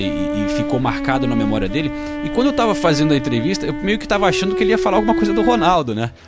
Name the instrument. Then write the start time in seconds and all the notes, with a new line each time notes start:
viola
0.00 D4
0.83 C#4
1.68 D4
4.12 F#4
4.90 E4